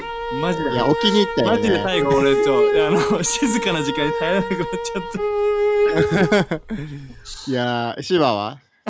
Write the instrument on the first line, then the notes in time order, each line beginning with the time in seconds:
violin
0.00 A#4
1.90 G#4
3.24 A#4
5.15 G#4